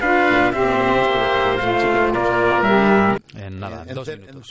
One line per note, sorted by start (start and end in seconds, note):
0.00 0.52 D4
0.00 0.52 F4
0.00 0.53 B4
0.00 0.51 F5
0.51 1.05 C4
0.51 1.59 G4
0.51 2.12 C5
0.51 1.56 E5
1.05 1.58 A#3
1.56 2.14 A3
1.56 2.65 F4
1.56 2.09 F5
2.12 2.62 A#3
2.12 3.18 A#4
2.12 2.62 D5
2.62 3.15 G3
2.62 3.18 G4
2.62 3.15 E5